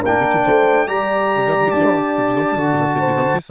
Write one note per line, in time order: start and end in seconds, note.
0.00 0.46 A#3
0.00 0.87 D4
0.00 0.42 A#4
0.00 0.87 G5
0.45 0.87 A3
0.45 0.87 C5
0.87 1.72 G3
0.87 2.56 G4
0.87 2.99 D5
0.87 1.71 A#5
1.71 2.54 D4
1.71 3.39 A5
2.54 3.39 D3
2.54 3.39 F#4
2.99 3.39 C5